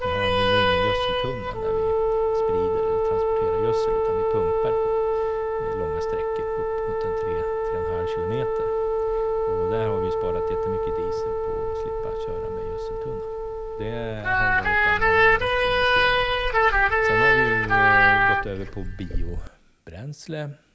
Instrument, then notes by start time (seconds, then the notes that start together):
oboe
0.00 B4
1.54 A4
14.23 F#4
14.64 G#4
15.00 A4
15.40 B4
16.53 A4
16.71 G4
16.90 A4
17.69 G4